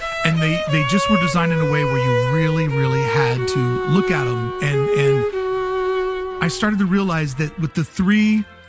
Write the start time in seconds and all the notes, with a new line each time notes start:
0.00 E5
0.36 D#5
0.68 C#5
1.34 B4
2.69 A#4
3.36 F#4
4.71 G#4
5.32 F#4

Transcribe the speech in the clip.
and they they just were designed in a way where you really really had to look at them and and I started to realize that with the three